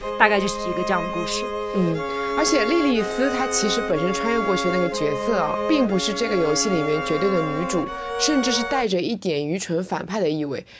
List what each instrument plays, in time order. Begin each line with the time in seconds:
0.00 cello G#3, viola G#4, saxophone C5, violin D#5
1.94 cello C#4, saxophone C#5, violin F5
2.94 cello C4, saxophone D#5, violin F#5
3.91 cello C#4, saxophone C#5, violin F5
4.89 cello G#3, saxophone C5
4.97 violin D#5
5.89 cello C#4, saxophone C#5, violin F5
6.90 cello C4
7.87 cello A#3, viola A#4, violin F#5